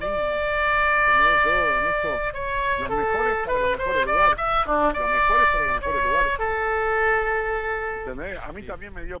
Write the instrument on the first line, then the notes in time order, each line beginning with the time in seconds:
oboe
0.00 D5
2.33 C#5
2.89 A4
3.47 B4
3.78 C5
4.06 D5
4.37 E5
4.65 D4
4.93 D5
5.81 C#5
6.38 A4